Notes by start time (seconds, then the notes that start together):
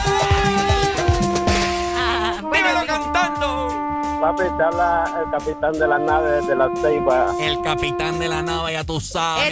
0.03 G4
0.94 F4
2.38 D#4
2.84 D4
5.76 F4